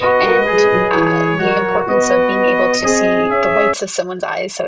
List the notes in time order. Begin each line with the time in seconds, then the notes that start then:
0.00 B3 F#4 B4 D#5
0.25 A#3
0.44 G#3 G#4
0.72 F#3
0.91 E3 C#5
1.38 F#3 F#4 A#4
1.87 B3 B4 D#5
2.80 C4 G#4 D#5
3.29 C#4 C#5 E5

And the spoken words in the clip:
and uh, the importance of being able to see the whites of someone's eyes, so